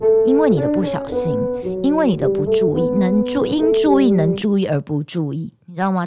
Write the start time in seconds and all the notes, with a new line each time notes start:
0.00 A3
0.56 D4
0.82 C#4
1.11 B3
1.63 F#3
2.21 G3
2.45 A3
2.74 B3
3.60 A3
3.85 G3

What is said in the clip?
因为你的不小心，因为你的不注意，能注应注意能注意而不注意，你知道吗？